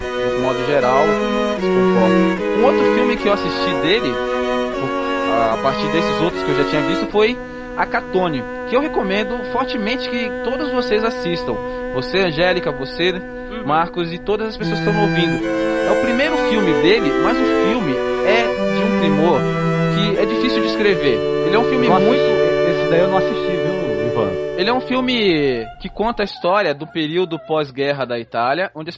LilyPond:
<<
  \new Staff \with { instrumentName = "violin" } { \time 4/4 \tempo 4 = 76 dis''4 e''8 dis''8 cis''4 b'4 | cis''4 dis''4 cis''4 dis''4 | e''4 fis''2.~ | fis''1~ |
fis''2~ fis''8 g''4 fis''8~ | fis''4. e''4 d''4.~ | d''8 e''4 cis''4 d''4.~ | d''1 | }
  \new Staff \with { instrumentName = "violin" } { \time 4/4 b'2 ais'4 gis'4 | fis'2. b'4 | ais'4 b'2.~ | b'1~ |
b'2.~ b'8 c''8~ | c''8 b'8 a'8 g'8 a'8 b'4.~ | b'4. a'2~ a'8~ | a'1 | }
  \new Staff \with { instrumentName = "viola" } { \time 4/4 fis'4 gis'8 b8 fis'8 e'8 dis'4 | cis'4 b4 cis'4 gis'4 | fis'8 e'8 dis'2.~ | dis'1~ |
dis'2~ dis'8 e'4.~ | e'8 d'4 e'4 fis'4 g'8~ | g'4. e'4 fis'4.~ | fis'1 | }
  \new Staff \with { instrumentName = "cello" } { \time 4/4 b8 ais8 gis4 fis4 gis4 | ais4 b4 ais4 gis4 | cis'4 b2.~ | b1~ |
b2~ b8 e4 a8~ | a8 b4 c'4 b4 g8~ | g8 e4 a4 d4.~ | d1 | }
>>